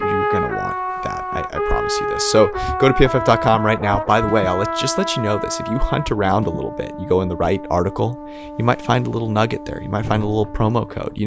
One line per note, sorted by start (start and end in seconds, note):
0.00 0.50 G#4
0.50 1.52 F#4
1.55 2.53 G#4
2.53 3.04 F#4
3.04 3.80 E4
3.81 4.07 D#4
4.07 6.10 E4
6.10 11.19 D4